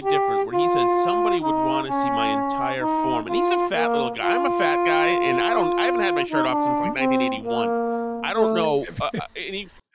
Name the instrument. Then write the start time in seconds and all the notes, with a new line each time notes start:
saxophone
0.00 G4
0.48 F4
1.38 D#4
1.84 C#4
2.77 D#4
3.23 F4
3.70 A#3
4.18 F4
6.27 D#4
6.48 D4
6.94 C4
7.40 A#3
8.31 A3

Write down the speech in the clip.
different where he says somebody would want to see my entire form, and he's a fat little guy. I'm a fat guy, and I don't. I haven't had my shirt off since like 1981. I don't know uh, uh, any